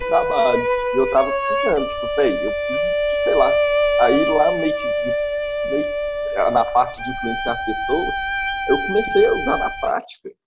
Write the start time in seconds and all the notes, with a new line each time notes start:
0.00 B4
1.16 C#5
1.76 D5
6.96 G5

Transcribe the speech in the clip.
trabalho. E eu tava precisando, tipo, velho, eu preciso de, sei lá. Aí lá meio que, meio na parte de influenciar pessoas, eu comecei a usar na prática